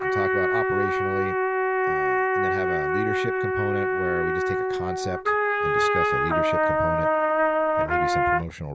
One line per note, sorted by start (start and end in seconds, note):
0.00 5.25 F#4
5.25 6.30 G#4
6.30 7.88 D#4
7.89 8.41 F4